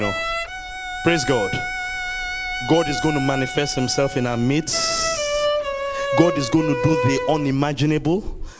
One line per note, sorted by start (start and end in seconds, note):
0.00 0.47 E5
0.47 4.69 F#5
4.72 5.16 E5
5.16 5.62 D5
5.62 6.56 C#5
6.56 7.50 B4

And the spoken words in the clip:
No. Praise God. God is going to manifest himself in our midst. God is going to do the unimaginable.